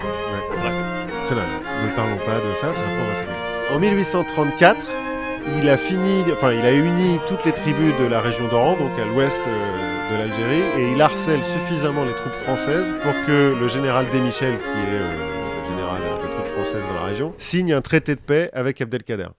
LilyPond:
<<
  \new Staff \with { instrumentName = "violin" } { \time 4/4 \tempo 4 = 111 dis''4 f''4 fis''4 f''4 | dis''4 f''4 d''4 g''4~ | g''4 gis''4 g''4 f''4~ | f''4 dis''2 d''4 |
c''2 f''4 g''4 | a''2 fis''2 | f''4 dis''2 f''4~ | f''4 dis''4 cis''2 | }
  \new Staff \with { instrumentName = "saxophone" } { \time 4/4 c''2 ais'4 gis'8 ais'8 | c''2 ais'2~ | ais'4 c''4 g'4 c''4 | ais'4. a'8 ais'8 c''8 d''8 ais'8~ |
ais'4 a'2 c''4~ | c''2 cis''4 dis''4~ | dis''8 cis''4. c''8 ais'8 gis'4 | ais'4. gis'4 g'8 gis'4 | }
  \new Staff \with { instrumentName = "cello" } { \time 4/4 gis'4 f'8 dis'8 cis'8 dis'8 f'8 fis'8 | gis'4 a'4 f'4 dis'4~ | dis'1 | d'4 ais4 g'4 f'4~ |
f'2. e'4 | f'2. dis'4 | f'8 gis'8 ais'4 gis'8 fis'8 f'8 dis'8 | cis'4. c'8 cis'8 dis'8 f'4 | }
  \new Staff \with { instrumentName = "double bass" } { \time 4/4 gis4 f4 ais8 c'8 cis'4 | gis4 f4 ais4 dis4 | dis'8 d'8 c'4 ais4 gis4 | ais4 dis4 g8 a8 ais4 |
f4 f'4 d'4 c'8 ais8 | a8 g8 f4 ais4 c'4 | cis'4 fis4 gis4 cis'8 c'8 | ais8 gis8 fis8 gis8 ais4 gis4 | }
>>